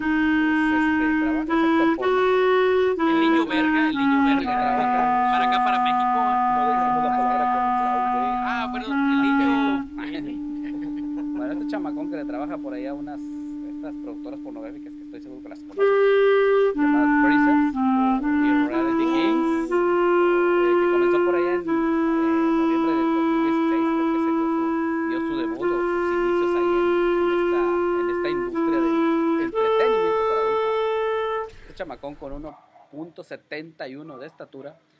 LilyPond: \new Staff \with { instrumentName = "clarinet" } { \time 4/4 \tempo 4 = 61 dis'4. e'8 fis'4 e'8 dis'8 | cis'8 b2.~ b8~ | b4 cis'4 d'2~ | d'1 |
g'4 d'4 c'8 d'8 e'4 | f'2 e'2~ | e'2 f'2~ | f'4 e'4 a'2 | }